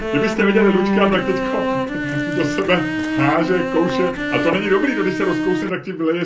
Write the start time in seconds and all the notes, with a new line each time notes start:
0.00 A3
0.37 G3
1.15 C4
1.88 D4
2.67 D#4
3.38 C4
4.16 D4
4.53 D#4